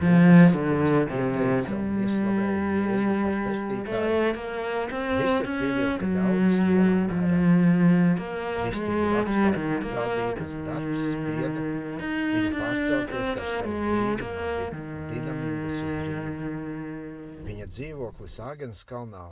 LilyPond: \new Staff \with { instrumentName = "cello" } { \time 4/4 \tempo 4 = 110 f4 d4 c4 g4~ | g2. a4 | ais4 c'4 cis'4 fis4~ | fis4 f2 ais4 |
gis4 g8 dis8 ais4 dis4~ | dis2 dis'4 d'4 | c'8 ais8 gis4 ais4 dis4~ | dis1 | }